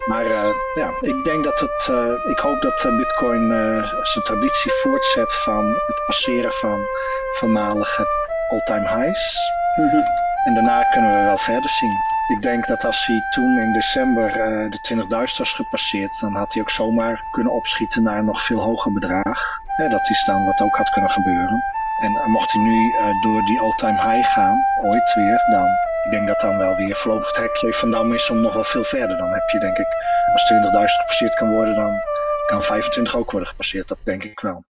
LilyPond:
\new Staff \with { instrumentName = "flute" } { \time 4/4 \tempo 4 = 58 c''4 d''4 dis''2 | d''8 c''8 d''4 c''4. d''8 | e''4 f''4 g''4 a''4 | g''2 a''2~ |
a''2. g''4~ | g''4 a''2 g''4 | f''4 e''4 d''2 | e''4 f''4 e''4 d''4 | }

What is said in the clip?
Maar uh, ja, ik denk dat het, uh, ik hoop dat Bitcoin uh, zijn traditie voortzet van het passeren van voormalige all-time highs. Mm -hmm. En daarna kunnen we wel verder zien. Ik denk dat als hij toen in december de 20.000 was gepasseerd, dan had hij ook zomaar kunnen opschieten naar een nog veel hoger bedrag. Dat is dan wat ook had kunnen gebeuren. En mocht hij nu uh, door die all-time high gaan, ooit weer, dan ik denk dat dan wel weer voorlopig het hekje van Dam is om nog wel veel verder. Dan heb je denk ik, als 20.000 gepasseerd kan worden, dan kan 25 ook worden gepasseerd. Dat denk ik wel.